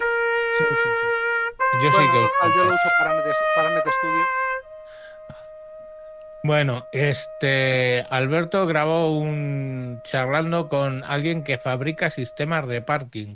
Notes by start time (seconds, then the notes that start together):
0.00 A#4
1.59 C5
2.31 C#5
2.68 F5
3.08 D#5
3.85 C5
4.62 D#5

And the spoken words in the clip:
Sí, sí, sí. sí. Yo sí que uso total, yo lo uso para Net, para NetStudio. Bueno, este Alberto grabó un charlando con alguien que fabrica sistemas de parking.